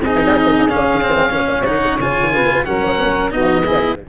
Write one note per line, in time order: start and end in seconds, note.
0.00 0.66 C4
0.00 0.69 D#4
0.00 1.32 G#4
0.00 0.69 D#5
0.67 1.98 C#4
0.67 1.01 C#4
0.67 1.64 F5
1.01 1.30 C4
1.30 1.62 C#4
1.36 2.32 C#5
1.64 1.99 D#4
1.64 1.97 F#5
1.98 2.64 C#3
1.98 2.65 F4
1.98 2.64 G#5
2.32 2.65 B4
2.64 3.32 F#3
2.64 3.30 C#4
2.64 3.32 A#4
2.64 3.30 F#5
3.30 3.95 B3
3.30 3.63 D#4
3.30 3.62 F#4
3.30 3.95 D#5
3.62 3.95 E4
3.62 3.95 G#4